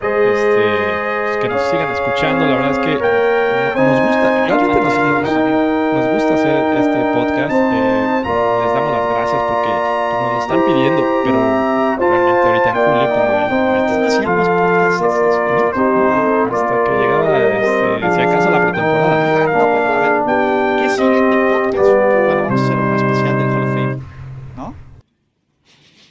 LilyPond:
<<
  \new Staff \with { instrumentName = "trumpet" } { \time 4/4 \tempo 4 = 80 dis''2 f''2 | g''4 gis''4 f''4 g''4~ | g''2 a''4 ais''4~ | ais''1 |
a''4 g''2 f''4 | d''4 c''4 d''4 dis''4 | f''4 g''4 f''4 g''4 | dis''4 d''4 c''2 | }
  \new Staff \with { instrumentName = "horn" } { \time 4/4 c''2 cis''2~ | cis''4 c''4 ais'2~ | ais'2 c''4 d''4~ | d''2 c''4 e''4 |
c''4 d''4 c''8 ais'8 a'4 | ais'4 g'8 a'8 ais'2 | gis'4 ais'4. gis'8 g'4~ | g'4. f'8 dis'2 | }
  \new Staff \with { instrumentName = "trombone" } { \time 4/4 gis'1 | ais'4 dis'4 f'4 dis'4~ | dis'2. f'4~ | f'2 g'2 |
f'4. dis'16 d'16 dis'4 f'4~ | f'4 dis'4 f'4 ais8 c'8 | d'4 dis'4 d'2 | c'4 b4 g2 | }
  \new Staff \with { instrumentName = "tuba" } { \time 4/4 gis2 cis'4 c'4 | ais4 c'4 d'4 dis'4~ | dis'4 d'4 c'4 ais4~ | ais2 e'4 c'4 |
f'4 ais4 c'4 f4 | ais4 c'4 ais8 gis8 g4 | f4 dis4 ais4 b4 | c'4 g4 c2 | }
>>